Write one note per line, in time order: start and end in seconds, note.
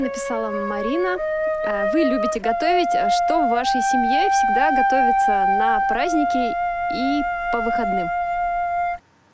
0.00 1.15 C#5
1.15 2.35 D#5
2.42 3.61 F5
3.61 5.97 G5
5.97 8.97 F5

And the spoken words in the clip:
написала Марина. Э, вы любите готовить. Что в вашей семье всегда готовится на праздники и по выходным?